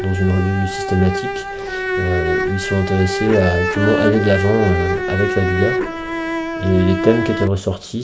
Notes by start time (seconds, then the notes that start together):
0.00 G4
1.67 F#4
2.47 G4
3.33 A4
3.74 D4
4.13 G4
4.97 F#4
5.84 E4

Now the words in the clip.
dans une revue systématique euh, où ils sont intéressés à comment aller de l'avant euh, avec la douleur. Et les thèmes qui étaient ressortis,